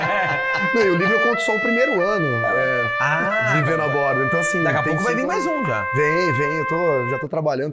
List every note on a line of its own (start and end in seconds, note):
0.01 1.00 C5
1.00 1.32 D5
1.32 1.98 E5
1.99 3.30 D5
3.30 3.62 E5
3.62 5.27 D5
5.30 7.27 C5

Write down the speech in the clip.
Não, e o livro eu conto só o primeiro ano, é, Ah, vivendo a bordo. Então, assim. daqui a pouco vai vir mais um já. Vem, vem, eu tô, já tô trabalhando.